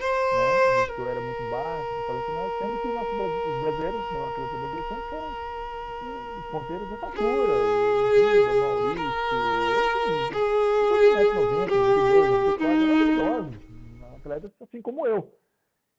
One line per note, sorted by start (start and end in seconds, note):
0.00 0.88 C5
0.88 7.15 A#4
7.16 8.95 G#4
8.97 10.31 A#4
10.33 11.67 G#4
11.69 12.58 G4
12.58 13.47 D#4